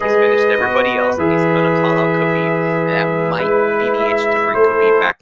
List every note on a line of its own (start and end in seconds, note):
0.00 0.59 G#3
0.00 0.56 G#4
0.00 4.54 B4
0.00 1.17 D#5
0.59 1.17 B3
0.59 1.19 F#4
1.17 3.37 E3
1.17 3.37 G#4
1.17 3.37 E5
3.37 4.54 G#3
3.37 5.12 E4
3.37 3.96 B4
3.99 4.54 E5
4.54 5.12 A3
4.54 5.12 A4
4.54 5.12 C5